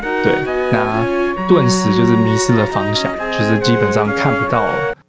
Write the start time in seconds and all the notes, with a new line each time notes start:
0.00 D#4 F#4 A#4 F#5
0.45 B3 D#5 G#5
0.90 C#4 F4 C#5
1.36 F#3 F#4 A#5
2.27 F#4
2.48 F4
2.71 D#4 D#5
2.94 C#4
3.17 C4 G#4 G#5
3.58 G#3 C5 F#5
4.04 C#4 C#5 F5
4.50 A#3 A#4 F#5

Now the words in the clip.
对，那顿时就是迷失了方向，就是基本上看不到。